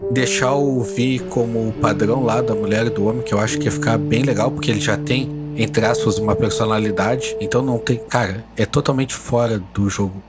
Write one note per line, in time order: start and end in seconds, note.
0.00 1.13 G3
1.17 1.75 F#3
1.75 2.29 D3
2.29 3.45 A3
3.48 5.76 D3
5.76 8.07 A3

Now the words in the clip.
Deixar o Vi como o padrão lá da mulher e do homem, que eu acho que ia ficar bem legal, porque ele já tem, entre aspas, uma personalidade. Então não tem. Cara, é totalmente fora do jogo.